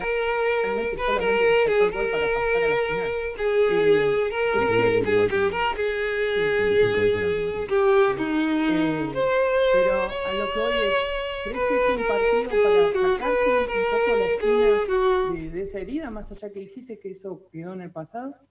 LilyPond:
\new Staff \with { instrumentName = "violin" } { \time 4/4 \tempo 4 = 125 ais'2 b'8 ais'4 gis'8 | ais'2. gis'4~ | gis'4 ais'4. gis'8 g'8 ais'8 | gis'1 |
g'4 dis'2 c''4~ | c''4 cis''2. | b'4 ais'4 gis'4 fis'8 b'8~ | b'8 ais'4. gis'4 fis'4 | }